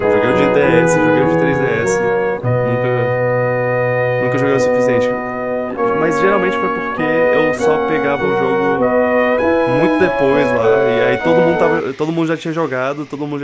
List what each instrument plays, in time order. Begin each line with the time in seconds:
0.00 tuba G#3, trombone B3, horn D#4, trumpet G#4
0.31 tuba F#3
0.60 tuba E3, horn G#4, trumpet B4
0.91 tuba D#3
1.20 tuba E3, trumpet C#5
1.52 tuba C#3
1.81 tuba F#3, trombone A#3, horn F#4
2.41 tuba B2, trombone B3, trumpet D#5
4.57 tuba B3
5.75 tuba A#3, trombone C#4, trumpet C#5
6.96 tuba B3, trombone B3, trumpet D#5
7.57 tuba A#3, trombone C#4, trumpet F#5
8.18 tuba F#3, trombone F#4, horn A#4
8.77 tuba B3, horn B4, trumpet D#5
9.38 trombone E4, tuba E4, trumpet G#5
9.69 tuba D#4
10.00 tuba C#4, horn C#5
10.31 tuba B3
10.60 tuba A3, trumpet F#5
11.18 tuba B3, trombone D#4, horn B4
11.52 horn A4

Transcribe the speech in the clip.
Eu joguei o de DS, joguei o de 3DS, nunca nunca joguei o suficiente. Mas geralmente foi porque eu só pegava o jogo muito depois lá e aí todo mundo tava, todo mundo já tinha jogado, todo mundo